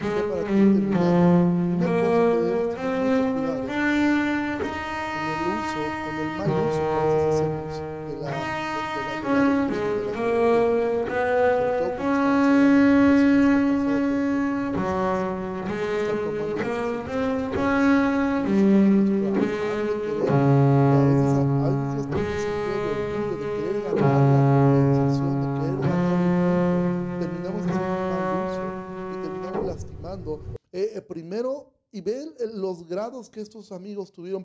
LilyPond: \new Staff \with { instrumentName = "double bass" } { \time 4/4 \tempo 4 = 65 gis8 g8 f4 ais4 c'4 | d'4 dis'2 dis4~ | dis4 dis'4 cis'8 gis8 ais4 | b4 cis'2. |
fis4 gis4 ais8 c'8 cis'4 | g4 gis4 cis2 | gis2 cis2 | f2 fis2 | }